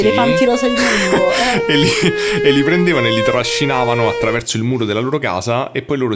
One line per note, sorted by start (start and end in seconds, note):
0.01 0.49 C5
0.49 0.96 C#5
0.96 1.45 C5
1.48 1.94 A#4
1.94 2.90 G#4
2.90 3.39 C5
3.41 4.39 A#4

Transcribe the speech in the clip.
elefanti rosa di Dumbo? Eh. e, li, e li prendevano e li trascinavano attraverso il muro della loro casa e poi loro